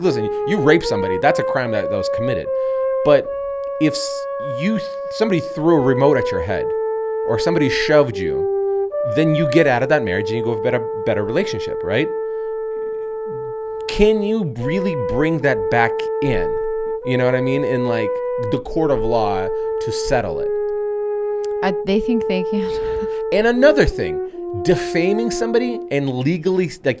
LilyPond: \new Staff \with { instrumentName = "horn" } { \time 4/4 \tempo 4 = 74 gis'4 ais'8 c''8 cis''4 c''4 | cis''2. b'4 | a'2 g'4 d''4 | a'1~ |
a'2 b'4 a'4~ | a'4 b'2 a'4~ | a'4 gis'2 a'4~ | a'4 gis'8 fis'8 f'2 | }